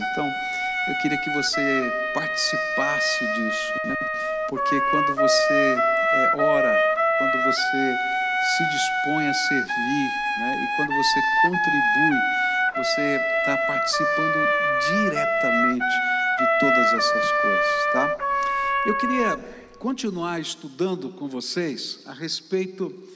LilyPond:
\new Staff \with { instrumentName = "trumpet" } { \time 4/4 \tempo 4 = 99 fis''2~ fis''8 e''8 dis''4~ | dis''2.~ dis''8 cis''8~ | cis''8 dis''4 e''4 dis''4 e''8~ | e''8 fis''2.~ fis''8 |
gis''2 a''4 gis''4 | fis''4 e''2 d''4~ | d''4 e''4 fis''4 e''4 | d''2 cis''2 | }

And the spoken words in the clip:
Então, eu queria que você participasse disso, né? porque quando você é, ora, quando você se dispõe a servir, né? e quando você contribui, você está participando diretamente de todas essas coisas, tá? Eu queria continuar estudando com vocês a respeito